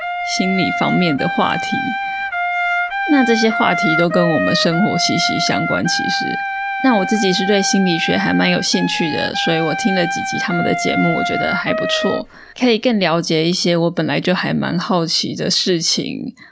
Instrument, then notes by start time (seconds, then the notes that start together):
trumpet
0.00 F5
1.18 G5
2.31 F5
2.90 G5
3.49 F5
4.10 D#5
4.70 F5
5.84 G5
8.71 G#5
9.33 G5
10.49 F5
11.66 D#5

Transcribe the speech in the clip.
心理方面的话题。那这些话题都跟我们生活息息相关。其实，那我自己是对心理学还蛮有兴趣的，所以我听了几集他们的节目，我觉得还不错，可以更了解一些我本来就还蛮好奇的事情，